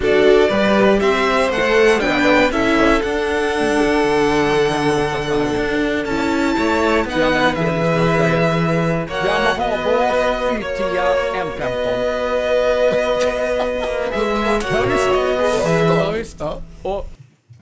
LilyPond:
<<
  \new Staff \with { instrumentName = "violin" } { \time 4/4 \tempo 4 = 119 d''2 e''4 fis''4 | g''4 e''4 fis''2~ | fis''1 | a''2 fis''4 e''4~ |
e''2 fis''4 dis''4~ | dis''4 cis''2 dis''4~ | dis''1 | e''4 fis''8 e''8 dis''4 e''4 | }
  \new Staff \with { instrumentName = "violin" } { \time 4/4 a'4 b'4 c''2 | b'4 a'2.~ | a'1~ | a'4 cis''4 b'2~ |
b'2 cis''4 b'4~ | b'4 cis''2 b'4~ | b'1~ | b'4 cis''4. b'4. | }
  \new Staff \with { instrumentName = "viola" } { \time 4/4 fis'4 g'2 a'4 | d'4 e'4 d'2~ | d'1 | e'2 dis'4 gis'4~ |
gis'2 fis'2~ | fis'1~ | fis'1 | gis'4 fis'4. gis'16 a'16 gis'4 | }
  \new Staff \with { instrumentName = "cello" } { \time 4/4 d'4 g4 c'4 a4 | b4 cis'4 d'2 | d2. d'4 | cis'4 a4 b4 e4~ |
e2 ais4 b4~ | b4 ais2 b4~ | b2.~ b8 ais8 | gis4 ais4 b4 e4 | }
>>